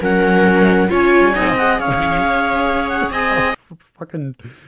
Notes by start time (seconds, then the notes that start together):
0.00 F#3 C#4 A#4 F#5
0.88 C#4 F4 C#5 G#5
1.33 C4 D#4 D#5
1.57 G#4 F#5
1.79 C#4 C#5 F5
2.88 F#5
3.10 C4 D#5 G#5